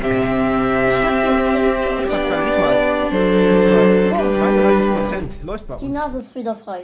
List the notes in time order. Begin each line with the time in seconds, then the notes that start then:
0.00 C3 C4 G4 E5
1.02 C4
2.07 B3 D4 D5
3.11 F#3 A4 C5
4.15 G3 G4 B4